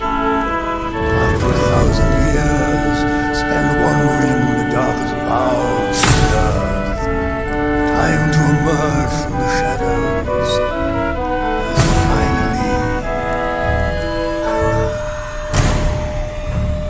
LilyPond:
<<
  \new Staff \with { instrumentName = "flute" } { \time 4/4 \tempo 4 = 129 a'4 b'4 cis''4 d''4 | e''4 fis''2.~ | fis''1 | g''4 fis''4 e''2 |
fis''1 | g''4 fis''8 e''8 d''4 e''4 | fis''4 e''8 fis''2~ fis''8 | e''2 b'4 cis''4 | }
  \new Staff \with { instrumentName = "oboe" } { \time 4/4 e'2 a'4 b'4 | a'1~ | a'1 | b'4 fis'4 b'4 a'4~ |
a'1 | b'4 cis''4 b'4. ais'8 | b'2 cis''4 b'8 fis'8 | gis'2. a'4 | }
  \new Staff \with { instrumentName = "clarinet" } { \time 4/4 cis'4 e'2 fis'4 | e'4 d'2.~ | d'1~ | d'2. cis'4 |
d'1~ | d'4 cis'4 fis'4 e'4 | dis'4 e'2 dis'4 | b2 e'2 | }
  \new Staff \with { instrumentName = "bassoon" } { \time 4/4 a4 gis4 a4 b4 | cis'4 d'2 d4~ | d2. d'8 cis'8 | b4 a4 g4 a4 |
d2. d'4 | b4 ais4 b4 cis'4 | b8 a8 gis4 a4 b4 | e2. a4 | }
>>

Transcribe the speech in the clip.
After a thousand years spent wandering the darkest bowels Time to emerge from the shadows as finally